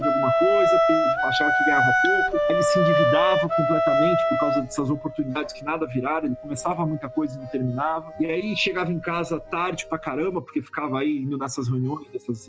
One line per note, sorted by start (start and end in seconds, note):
0.00 1.15 E5
1.15 2.30 F#5
2.31 3.46 D5
3.48 4.63 E5
4.63 10.37 D#5